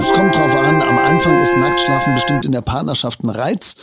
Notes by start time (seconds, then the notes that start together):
0.00 E4 G4 C5 G5
1.22 F4 G#5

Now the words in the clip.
Es kommt drauf an, am Anfang ist Nacktschlafen bestimmt in der Partnerschaft ein Reiz.